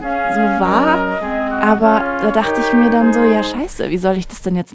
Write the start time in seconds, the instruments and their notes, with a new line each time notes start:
0.00 clarinet C#4, bassoon C#4, oboe G#4, flute F5
0.63 bassoon F#3, oboe A#4, flute D#5
1.20 bassoon G#3, clarinet C4, oboe G#4
1.50 oboe F#4
1.79 bassoon C#3, clarinet C#4, oboe F4, flute C#5
2.39 bassoon D#3, clarinet D#4, oboe G4
2.98 bassoon G#3, oboe G#4, flute C5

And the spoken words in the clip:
so war. Aber da dachte ich mir dann so, ja, scheiße, wie soll ich das denn jetzt